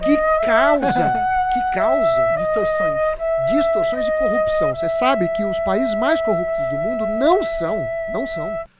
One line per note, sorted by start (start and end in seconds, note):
0.00 0.38 D#5
0.38 0.77 E5
0.79 1.78 F#5
1.78 2.36 E5
2.36 3.15 D#5
3.18 3.95 E5
3.95 4.72 D#5
4.72 8.66 E5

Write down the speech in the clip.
que causa, que causa Distorções. distorções e corrupção. Você sabe que os países mais corruptos do mundo não são, não são